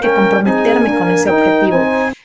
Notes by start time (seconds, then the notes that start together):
0.00 A#3 C#4 A#4 G5
0.44 C4 D#4 G#4 G#5
0.84 A#3 D4 A#4
1.26 D#4 G5
1.69 C4 C5 G#5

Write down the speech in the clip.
Que comprometerme con ese objetivo.